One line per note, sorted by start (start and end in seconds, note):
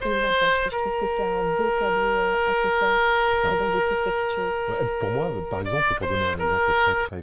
0.00 0.71 C5
0.72 5.64 A#4
5.64 6.00 D5
6.01 6.36 C5
6.39 7.09 A#4